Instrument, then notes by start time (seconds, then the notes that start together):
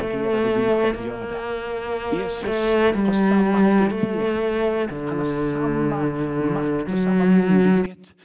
cello
0.00 A3
0.94 A#3
2.46 A3
2.93 G3
3.90 A3
4.89 D3
6.86 F#3